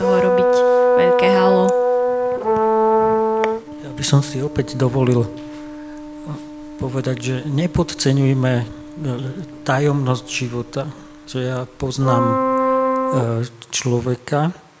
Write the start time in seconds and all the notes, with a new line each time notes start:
0.00 B3
2.42 A3
3.60 D4
12.03 C4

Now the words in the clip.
toho robiť veľké halo. Ja by som si opäť dovolil povedať, že nepodceňujme e, tajomnosť života. Že ja poznám e, človeka,